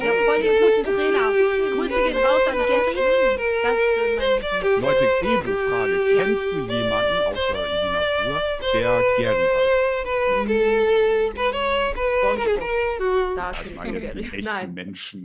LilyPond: \new Staff \with { instrumentName = "violin" } { \time 4/4 \tempo 4 = 143 ais'4 a'4 g'2~ | g'8 b'8 c''4 b'4 c''4 | ais'2 c''8 d''8 g'8 c''8~ | c''8 b'8 g'2. |
d''4. c''8 d''2~ | d''8 c''8 b'4 c''2 | b'4 a'2 b'8 cis''8~ | cis''8 b'4 ais'16 gis'16 ais'4 fis'4 | }